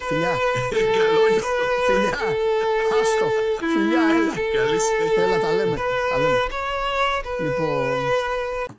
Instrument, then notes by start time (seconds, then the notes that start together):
violin
0.00 B4
0.74 A4
1.42 B4
2.19 A4
3.60 E4
4.35 A4
5.76 B4
6.51 C#5
7.24 B4